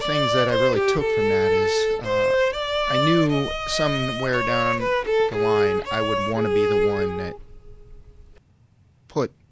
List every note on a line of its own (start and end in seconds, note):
0.00 0.50 D5
0.50 0.74 C5
0.74 0.99 G4
0.99 2.01 A4
2.04 2.52 C5
2.52 3.28 D5
3.29 4.30 D#5
4.32 4.79 C#5
4.79 5.05 B4
5.06 5.31 A4
5.33 5.83 G#4
5.85 6.34 C#5
6.34 7.36 G#4